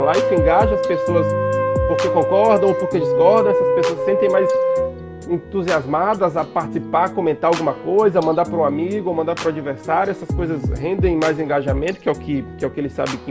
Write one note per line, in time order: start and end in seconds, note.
0.00 2.95 C5
2.97 3.96 B4
3.96 4.92 C5
4.92 12.79 A#4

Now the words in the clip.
lá, isso engaja as pessoas porque concordam ou porque discordam, essas pessoas se sentem mais entusiasmadas a participar, comentar alguma coisa, mandar para um amigo mandar para o adversário, essas coisas rendem mais engajamento, que é o que, que, é o que ele sabe que